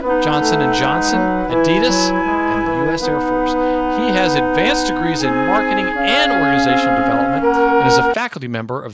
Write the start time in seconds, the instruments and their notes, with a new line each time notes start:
0.00 bassoon B3, clarinet D#4, oboe B4, flute F#5
0.39 bassoon A3
0.78 bassoon G#3
1.12 bassoon F#3
1.47 bassoon E3, clarinet E4, flute G#5
1.87 bassoon F#3
2.25 bassoon G#3
2.63 bassoon E3
2.99 bassoon B3, clarinet D#4, flute F#5
5.19 bassoon C4, oboe G#4, flute G#5
5.93 bassoon C#4, clarinet C#4, flute F5
6.66 bassoon C4
7.40 bassoon A#3, oboe A#4, flute F#5